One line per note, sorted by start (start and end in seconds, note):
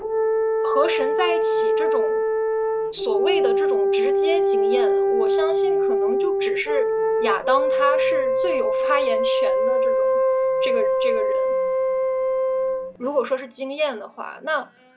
0.00 2.96 A4
2.97 6.65 G4
6.65 7.39 A4
7.43 12.96 C5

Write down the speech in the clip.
和神在一起这种所谓的这种直接经验，我相信可能就只是亚当他是最有发言权的这种这个这个人。如果说是经验的话，那